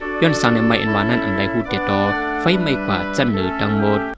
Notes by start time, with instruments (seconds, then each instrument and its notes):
0.00 bassoon D4, clarinet F#4, oboe A4, flute D5
0.83 bassoon C#4, clarinet E4, flute E5
1.64 bassoon B3, clarinet D4, oboe D5, flute F#5
2.10 bassoon A3
2.48 bassoon G3, oboe B4, flute E5
3.31 bassoon A3, clarinet C#4, oboe A4
3.77 oboe G4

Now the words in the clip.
ย้อนสังในไม่อันวานั้นอำไลหูเตียตอไฟไหม้กว่าจันเหนือตังหมด